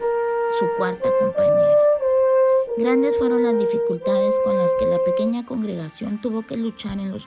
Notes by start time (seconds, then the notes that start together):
0.00 A#4
1.00 C5
1.34 D5
1.99 C5
2.67 A#4
4.00 C5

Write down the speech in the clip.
su cuarta compañera. Grandes fueron las dificultades con las que la pequeña congregación tuvo que luchar en los